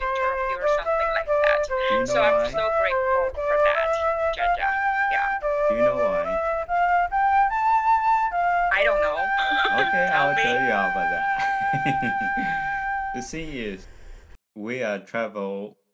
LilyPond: \new Staff \with { instrumentName = "flute" } { \time 4/4 \tempo 4 = 144 c''4. d''8 e''4 d''4 | c''4 d''4 e''4 c''4 | d''4 e''4. f''8 g''4~ | g''4 d''2 e''4 |
f''4 g''4 a''2 | f''4 d''4 g''2~ | g''1~ | g''1 | }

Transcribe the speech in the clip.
picture of you or something like that. You know so why? I'm so grateful for that, Jaja. Yeah, Do you know why? I don't know. Okay, I'll me. tell you about that. the thing is, we are travel.